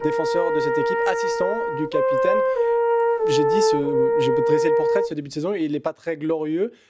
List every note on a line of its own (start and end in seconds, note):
0.00 1.91 A#4
1.92 2.55 C5
2.55 3.19 A#4
3.19 3.82 A4
3.83 5.11 A#4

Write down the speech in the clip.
Défenseur de cette équipe, assistant du capitaine. J'ai dit, j'ai dressé le portrait de ce début de saison, il n'est pas très glorieux.